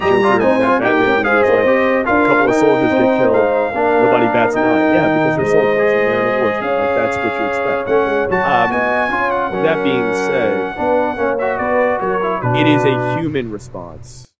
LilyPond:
<<
  \new Staff \with { instrumentName = "trumpet" } { \time 4/4 \tempo 4 = 145 ais''4 gis''4 g''4 f''8 dis''8~ | dis''4 f''4 g''2 | f''2. g''4~ | g''4 dis''2. |
f''2. fis''4 | a''4 gis''4. fis''4.~ | fis''2.~ fis''8 e''8 | d''4 cis''4 b'2 | }
  \new Staff \with { instrumentName = "horn" } { \time 4/4 dis''8 d''8 c''4 ais'4 c''4~ | c''4 ais'2 c''4~ | c''4 ais'2.~ | ais'4 c''2. |
cis''1~ | cis''4 dis''4 cis''4 ais'4~ | ais'2 b'4 cis''4 | b'4 ais'4 fis'2 | }
  \new Staff \with { instrumentName = "trombone" } { \time 4/4 g'8 f'8 dis'8 f'8 g'4 gis'4 | g'4 f'4 dis'2~ | dis'4 d'2 dis'4~ | dis'2 gis'2~ |
gis'2. cis'4 | fis'2 f'4 cis'4~ | cis'2 d'4 cis'8 fis'8~ | fis'4. e'8 d'2 | }
  \new Staff \with { instrumentName = "tuba" } { \time 4/4 g4 c'4 dis'8 cis'8 gis8 ais8 | c'4 d'4 dis'4 c'4 | gis4 ais2 dis'4 | dis4 gis2. |
cis'2. a8 gis8 | fis4 b4 cis'4 fis4~ | fis2 b4 ais4 | b4 fis4 b,2 | }
>>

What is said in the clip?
Joker in that Batman movie is like a couple of soldiers get killed, nobody bats an eye. Yeah, because they're soldiers and they're in a war zone. Like that's what you expect. Um, that being said, it is a human response.